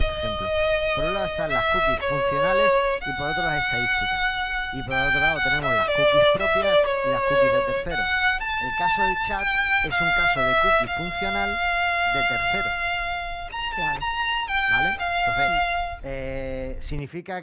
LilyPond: \new Staff \with { instrumentName = "violin" } { \time 4/4 \tempo 4 = 120 dis''2. e''4 | cis''2 fis''2~ | fis''4.~ fis''16 g''4 fis''8 e''8 d''16~ | d''8. e''8 d''8 cis''2 fis''16~ |
fis''8. a''2 g''4 f''16~ | f''8. e''4 f''2~ f''16~ | f''2. ais''8 a''8 | ais''4 g''4 f''2 | }